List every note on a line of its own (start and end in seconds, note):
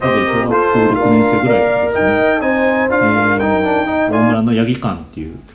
0.00 0.50 C4
0.00 0.49 G4
0.00 0.23 C5
0.00 0.49 D#5
0.26 0.48 A#4
0.48 0.74 F4
0.48 1.46 F4
0.48 0.95 A4
0.48 0.95 C5
0.74 0.98 D#4
0.95 1.45 D4
0.95 1.43 A#4
0.95 1.91 F5
1.45 1.93 A#3
1.45 2.40 A#4
1.45 1.92 D5
1.92 2.40 D#4
1.92 2.40 D#5
1.92 2.41 G5
2.40 2.89 C4
2.40 2.89 D#4
2.40 3.12 C5
2.40 2.89 G#5
2.89 3.38 D4
2.89 3.37 F4
2.89 3.39 F5
3.14 3.87 A#4
3.38 4.35 D#4
3.38 3.63 D#4
3.38 4.11 G5
3.63 3.86 D4
3.86 4.10 D#4
3.86 4.11 D#5
4.11 4.35 F4
4.11 4.35 D5
4.11 4.35 G#5